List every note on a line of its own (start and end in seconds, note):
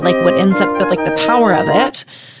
0.00 0.48 C4
0.00 0.49 G4
0.00 0.49 C5
0.00 0.48 D#5
0.49 0.93 D4
0.49 0.96 F4
0.49 1.90 A#4
0.49 0.73 F5
0.74 0.81 G5
0.81 0.93 G#5
0.93 1.64 D#4
0.93 1.67 D#4
0.93 1.20 G5
1.20 1.44 D#5
1.44 1.90 A#5
1.67 1.90 D4
1.67 1.90 F4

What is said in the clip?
Like what ends up but like the power of it